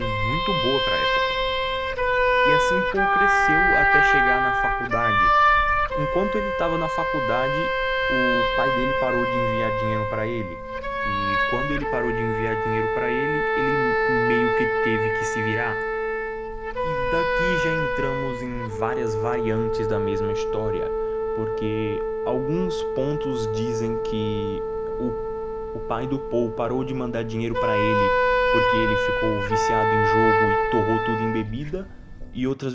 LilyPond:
\new Staff \with { instrumentName = "oboe" } { \time 4/4 \tempo 4 = 61 c''2 b'4 g'4~ | g'4 d''4 c''2~ | c''2. cis''4 | a'1~ |
a'4 b'2 a'4~ | a'1~ | a'1 | b'2 a'2 | }